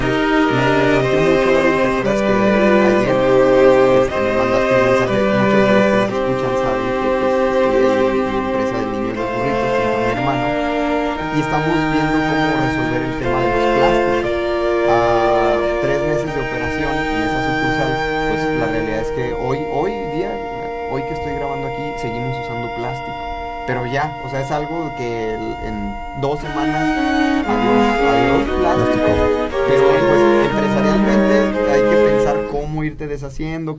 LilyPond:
<<
  \new Staff \with { instrumentName = "violin" } { \time 4/4 \tempo 4 = 59 dis''2 d''4 c''4 | dis''4 d''4 c''2~ | c''4 f''2 g''4~ | g''4 f''4 d''2 |
g''2. f''4~ | f''1~ | f''2 fis''4 f''4 | dis''4 cis''4 dis''8 cis''8 c''4 | }
  \new Staff \with { instrumentName = "violin" } { \time 4/4 ais'4 c''4 b'4 g'4 | c''4 b'4 g'2~ | g'4 c''4 ais'2~ | ais'4 c''4 ais'2~ |
ais'1~ | ais'1~ | ais'2. gis'4 | fis'8 gis'8 ais'2 gis'4 | }
  \new Staff \with { instrumentName = "viola" } { \time 4/4 g'2~ g'8 f'8 dis'4 | g'2 dis'2~ | dis'2 d'4 dis'4~ | dis'4 f'2. |
dis'2. d'4~ | d'1~ | d'2 dis'8 cis'8 b8 cis'8 | dis'4 g'8 f'8 dis'2 | }
  \new Staff \with { instrumentName = "cello" } { \time 4/4 dis'8 d'8 c'4 g4 c4 | c'4 g4 c'2~ | c'4 a4 ais4 dis4~ | dis4 a4 ais2 |
dis'4 dis2 ais4~ | ais1~ | ais2 dis'4 gis8 ais8 | b4 ais8 gis8 g4 gis4 | }
>>